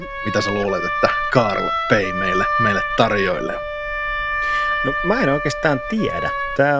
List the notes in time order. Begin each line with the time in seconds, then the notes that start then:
0.00 C#5
0.67 D5
1.33 E5
2.02 D5
3.00 C#5
3.32 D5
5.96 C#5